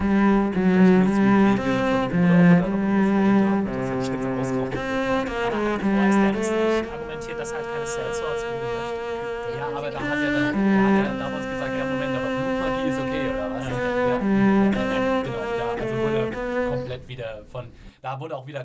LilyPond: \new Staff \with { instrumentName = "cello" } { \time 4/4 \tempo 4 = 114 g4 fis4 g4 c'4 | f4 g2 c4~ | c4 c'4 ais8 gis8 g4 | a4 ais2.~ |
ais2. d'4 | g4 c'2.~ | c'2 b4 g4 | c'4 ais4 a4 b4 | }